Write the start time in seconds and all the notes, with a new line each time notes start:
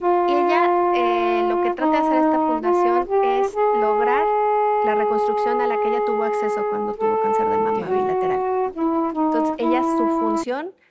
0.00 F4
1.77 D#4
2.60 F4
3.06 G4
3.52 G#4
6.96 A4
7.83 F#4
8.72 E4
9.12 D#4
9.57 E4